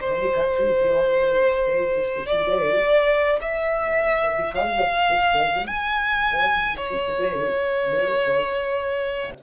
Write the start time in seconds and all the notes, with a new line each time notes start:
0.00 C5
2.25 D5
3.41 E5
4.54 F5
5.66 G#5
6.76 C#5